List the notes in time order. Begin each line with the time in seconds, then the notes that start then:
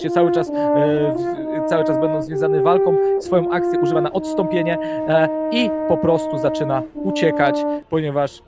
0.00 F4
0.46 D4
0.92 D#4
1.14 F4
1.36 D#4
2.31 G4
3.24 F4
4.11 D#4
6.94 D4